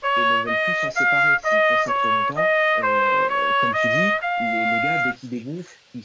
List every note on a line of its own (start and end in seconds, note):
0.02 0.45 C#5
0.45 0.92 D#5
0.95 1.42 F5
1.43 1.87 D#5
1.87 2.34 C#5
2.35 2.82 D#5
2.82 3.29 C5
3.29 3.73 C#5
3.73 4.20 D#5
4.21 5.15 F5